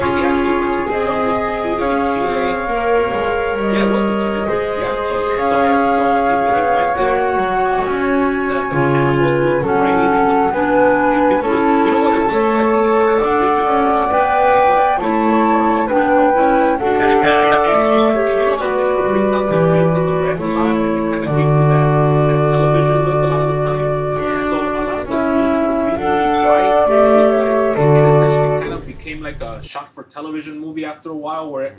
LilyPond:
<<
  \new Staff \with { instrumentName = "flute" } { \time 4/4 \tempo 4 = 67 cis''4 dis''4 f''2 | dis''2 f''4.~ f''16 fis''16~ | fis''8. gis''2 fis''4 gis''16~ | gis''8. a''2 fis''4 g''16~ |
g''8. a''4 g''4 fis''4 e''16~ | e''8. d''2 cis''4 d''16~ | d''1 | e''4 fis''4 e''4 d''4 | }
  \new Staff \with { instrumentName = "flute" } { \time 4/4 gis'2 cis''2~ | cis''4 c''4 cis''2~ | cis''2~ cis''16 b'8 a'4 b'16~ | b'8. a'4 cis''4 d''4~ d''16~ |
d''8. cis''4 b'4 a'8 d''8.~ | d''16 cis''8 b'2 a'4~ a'16~ | a'1~ | a'4. d''4 cis''8 a'4 | }
  \new Staff \with { instrumentName = "clarinet" } { \time 4/4 f'4 gis'2 ais'4~ | ais'4 gis'2~ gis'8. fis'16~ | fis'4.~ fis'16 f'4 cis'4 d'16~ | d'8. e'4 a'2 b'16~ |
b'8. e'4 d'8 e'8 fis'16 g'16 a'8.~ | a'16 g'8 fis'4 g'8 fis'8 e'4 fis'16~ | fis'1 | e'4 a'4 g'4 fis'4 | }
  \new Staff \with { instrumentName = "double bass" } { \time 4/4 cis'4 c'4 cis'8 c'8 ais8 gis8 | g4 gis4 cis'4~ cis'16 b8 ais16~ | ais16 fis8 cis'4 cis4 fis4 b16~ | b8. cis'4 a4 d'8 cis'8 b16~ |
b8. a4 b8 cis'8 d'4 a16~ | a8. b8 g8 e4 a4 d16~ | d2. d'4 | cis'4 d'4 a4 d4 | }
>>